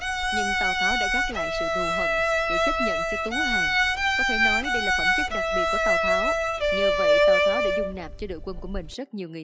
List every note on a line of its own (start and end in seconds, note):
0.00 1.32 F#5
1.34 3.30 E5
3.30 3.96 F#5
3.96 4.62 G5
4.64 5.30 F#5
5.30 6.60 E5
6.60 7.92 D5